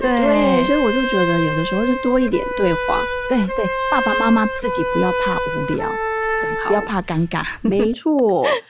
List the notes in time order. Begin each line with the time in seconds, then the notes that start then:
0.00 C5
2.31 B4
3.47 C5
4.62 B4
5.78 A4